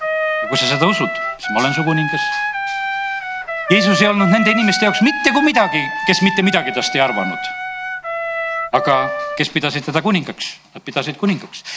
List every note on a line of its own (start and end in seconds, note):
0.00 0.46 D#5
0.46 1.37 E5
1.42 1.86 F#5
1.86 2.53 G#5
2.53 3.21 G5
3.21 3.44 F#5
3.47 3.66 E5
3.66 4.12 D5
4.17 4.60 E5
4.60 5.03 F#5
5.03 5.49 G#5
5.53 6.42 A5
6.42 8.02 F#5
8.03 8.71 E5
8.73 9.42 D5